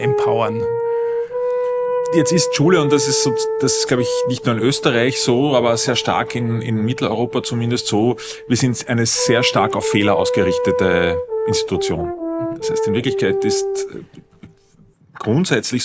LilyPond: \new Staff \with { instrumentName = "horn" } { \time 4/4 \tempo 4 = 138 gis'4 ais'2 b'4~ | b'2 a'2~ | a'4 b'4 a'2~ | a'1~ |
a'1~ | a'4 b'4 g'8 a'8 b'4~ | b'2 a'4 g'8 f'8 | e'4 a'4 g'2 | }